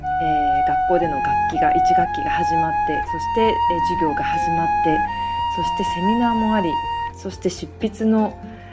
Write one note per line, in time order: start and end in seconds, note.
0.00 1.01 F#5
1.01 1.52 G#5
1.53 2.03 F#5
2.03 3.05 G#5
3.06 4.08 A#5
4.08 5.06 G#5
5.06 7.10 A#5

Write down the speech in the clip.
えー、学校での楽器が1学期が始まってそして、えー、授業が始まって そしてセミナーもありそして執筆の、